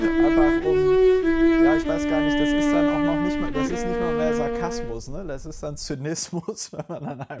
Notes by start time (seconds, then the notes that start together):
0.00 E4
0.62 F#4
1.22 E4
1.84 D4
3.53 C4
3.71 A#3